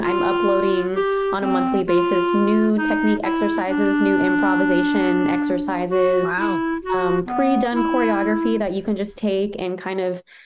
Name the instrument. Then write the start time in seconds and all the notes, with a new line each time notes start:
clarinet
0.00 F4
0.92 G4
1.39 C4
1.85 F4
2.74 D#4
3.20 E4
3.66 D4
5.87 F#4
6.36 E4
6.82 F#4
7.23 B3
7.72 E4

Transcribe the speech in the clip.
I'm uploading on a monthly basis new technique exercises, new improvisation exercises, Wow. um, pre-done choreography that you can just take and kind of